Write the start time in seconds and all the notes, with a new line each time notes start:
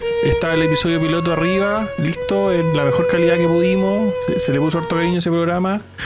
0.00 A#4
0.42 B4
0.88 C#5
2.15 B4
4.71 A#4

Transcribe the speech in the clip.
Está el episodio piloto arriba, listo, en la mejor calidad que pudimos. Se, le puso harto cariño a ese programa.